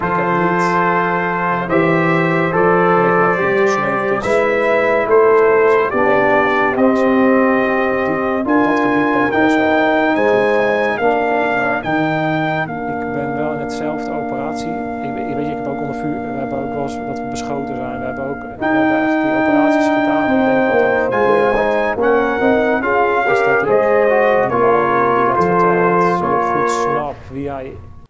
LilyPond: <<
  \new Staff \with { instrumentName = "trumpet" } { \time 4/4 \tempo 4 = 71 c''2 e''4 d''4~ | d''4 e''4 c''4 d''4 | dis''2 gis''4 g''4 | gis''4 f''4 g''4 f''4~ |
f''1~ | f''2 g''2~ | g''4 gis''4 fis''4 f''4 | dis''4 cis''4 c''4 cis''4 | }
  \new Staff \with { instrumentName = "horn" } { \time 4/4 a'2 c''2~ | c''4 b'4 a'4 g'4~ | g'2 ais'2 | c''4 ais'2.~ |
ais'1~ | ais'1 | c''2 ais'4 gis'8 ais'8 | c''4 ais'4 a'4 ais'4 | }
  \new Staff \with { instrumentName = "trombone" } { \time 4/4 f'2 g'4 a'4 | g'4 e'2 d'4 | c'2 f'4 dis'4~ | dis'4 d'4 dis'4 d'4~ |
d'1~ | d'2 dis'2~ | dis'4 f'8 dis'8 cis'8 dis'8 f'8 g'8 | gis'8 fis'8 f'2. | }
  \new Staff \with { instrumentName = "tuba" } { \time 4/4 f2 e4 f4 | g4 gis4 a4 b4 | c'2 d'4 dis'4 | gis4 ais4 dis4 ais4~ |
ais1~ | ais2 dis'4 d'4 | c'8 ais8 gis4 ais8 c'8 cis'4 | gis4 ais4 f4 ais4 | }
>>